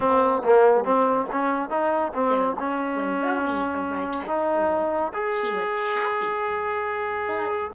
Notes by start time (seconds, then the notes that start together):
0.00 C4
0.43 A#3
0.84 C4
1.31 C#4
1.69 D#4
2.13 C4
2.59 C#4
4.26 D#4
5.13 G#4